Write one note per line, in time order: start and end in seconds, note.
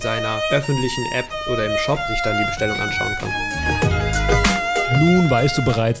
0.00 0.62 D#5
0.62 1.27 A#5
1.30 1.94 D#5
1.96 2.56 F5
2.56 3.21 F#5
3.25 3.89 G#5
3.89 5.79 F5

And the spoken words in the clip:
seiner öffentlichen App oder im Shop sich dann die Bestellung anschauen kann. Nun weißt du bereits,